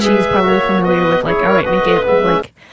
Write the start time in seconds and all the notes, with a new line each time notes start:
0.00 G#3 G#4 B4 E5
0.42 A#3 F#4 C#5
0.83 B3 B4 D#5
1.24 C#4 E4 G#4 C#5
1.44 A#4
1.62 B3 F#4 B4 D#5
1.83 A3
2.03 G#3 B3 E5
2.23 C#4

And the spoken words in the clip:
she's probably familiar with like, all right, make it like